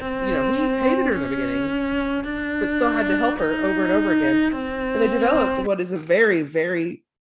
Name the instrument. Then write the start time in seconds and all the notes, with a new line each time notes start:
cello
0.00 C4
1.12 C#4
2.24 D4
3.39 D#4
4.51 C4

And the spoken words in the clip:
you know, he hated her in the beginning, but still had to help her over and over again. And they developed what is a very, very